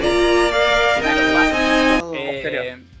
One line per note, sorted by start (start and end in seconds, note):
0.00 1.01 A#3
0.00 0.50 F4
0.00 1.01 D5
0.00 0.51 A#5
0.50 1.51 A#4
0.50 1.02 F5
1.01 1.51 D#4
1.01 2.00 D#5
1.01 1.53 G5
1.51 2.00 C4
1.51 2.00 D#4
1.51 2.00 G#5